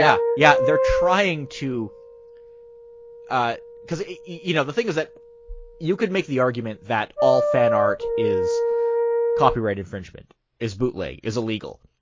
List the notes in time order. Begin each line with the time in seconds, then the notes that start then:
0.00 A#4
0.39 C5
1.19 A#4
7.16 D5
7.99 A#4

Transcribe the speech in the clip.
yeah, yeah, they're trying to uh because you know the thing is that you could make the argument that all fan art is copyright infringement is bootleg, is illegal.